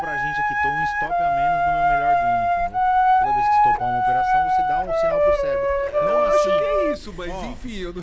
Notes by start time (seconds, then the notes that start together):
0.00 G#5
1.08 F5
2.71 F#5
3.23 G#5
3.78 F#5
4.86 E5
5.10 D5
5.35 C#5
5.92 D5